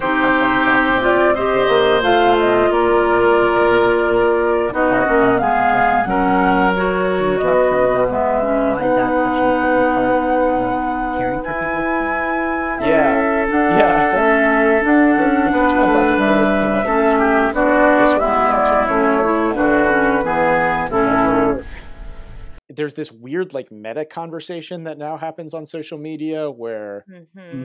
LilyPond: <<
  \new Staff \with { instrumentName = "flute" } { \time 4/4 \tempo 4 = 89 c''4. d''8 dis''4 f''8 dis''8 | d''2. dis''4 | f''4 fis''4 cis''4 dis''4 | e''4 fis''2.~ |
fis''4 gis''2 e''4 | fis''4 e''4 fis''2 | e''2 d''4 e''8 d''8 | cis''4 b'2 a'4 | }
  \new Staff \with { instrumentName = "oboe" } { \time 4/4 g'2 c''2 | ais'2. fis'4 | gis'4 ais'2 b'4~ | b'1~ |
b'2. a'4~ | a'2. b'4~ | b'4 a'8 g'8 fis'4 e'4~ | e'4 fis'4 gis'4 e'4 | }
  \new Staff \with { instrumentName = "clarinet" } { \time 4/4 dis'4. f'8 g'4 f'4~ | f'2. dis'8 cis'8 | b4 cis'4 fis'2 | b8 cis'8 dis'2.~ |
dis'4 e'2. | d'4 cis'4 d'2~ | d'4 cis'4 d'4 b4 | cis'8 e'8 d'8 cis'8 b4 cis'4 | }
  \new Staff \with { instrumentName = "bassoon" } { \time 4/4 c'2~ c'8 ais8 a4 | ais2. b8 ais8 | gis4 fis2 b4 | gis4 b2.~ |
b4 e'2 cis'4 | d'4 a4 d'8 cis'8 b8 a8 | g4 a4 b4 gis4 | a4 d4 e4 a,4 | }
>>